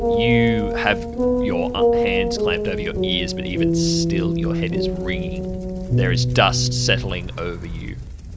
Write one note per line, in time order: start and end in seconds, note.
0.00 1.17 A#3
1.17 1.76 B3
1.76 2.35 A#3
2.35 2.94 G#3
2.94 3.53 F#3
3.53 4.71 E3
4.72 5.90 F#3
5.90 7.07 B2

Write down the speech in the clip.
You have your uh, hands clamped over your ears, but even still, your head is ringing. There is dust settling over you,